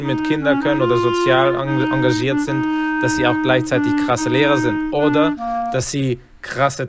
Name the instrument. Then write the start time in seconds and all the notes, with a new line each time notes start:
clarinet
0.00 D#4
0.39 C#4
0.60 D#4
0.78 F4
1.62 D#4
2.26 D4
2.45 D#4
3.69 D4
4.14 D#4
4.94 D4
5.35 A#3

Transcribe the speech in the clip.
mit Kindern können oder sozial eng- engagiert sind, dass sie auch gleichzeitig krasse Lehrer sind. Oder dass sie krasse